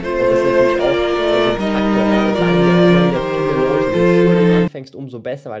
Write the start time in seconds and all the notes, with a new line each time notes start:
0.00 A3 F4 C5
0.78 A#3 A#4 D5
1.16 A3
1.57 G3 D#4 D#5
2.34 F3 F4 D5
3.12 D#3 G4 C5
3.91 F3 F4 A4
4.32 D#4